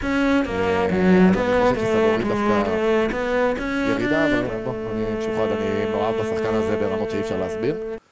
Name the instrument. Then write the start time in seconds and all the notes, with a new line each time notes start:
cello
0.01 C#4
0.45 A#3
0.90 F#3
1.34 B3
1.75 A3
2.23 G#3
2.65 A3
3.11 B3
3.58 C#4
4.00 D4
4.45 A3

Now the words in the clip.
אה, אז אני חושב שסבורית דווקא ירידה, אבל בוא, אני משוחד, אני מאוהב בשחקן הזה ברמות שאי אפשר להסביר.